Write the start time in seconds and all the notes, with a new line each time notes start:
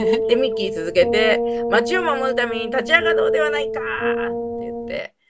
0.00 A3
1.00 A#3
2.99 A3
3.99 A#3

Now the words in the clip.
で、ミッキー続けて、街を守るために立ち上がろうではないかって言って、